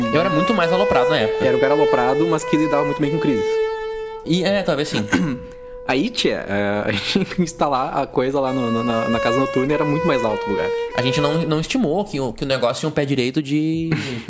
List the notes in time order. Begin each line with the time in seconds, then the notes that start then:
0.00 C#5
0.59 B4
1.18 A4
2.40 B4
3.02 A4
4.23 B4
8.47 C#5
9.69 B4
10.28 A#4
10.90 B4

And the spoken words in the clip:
Eu era muito mais aloprado na época. Era o cara aloprado, mas que lidava muito bem com crises. E é, talvez sim. Aí, tia, é, a gente tinha que instalar a coisa lá no- no- na, na casa noturna e era muito mais alto o lugar. A gente não, não estimou que o, que o negócio tinha um pé direito de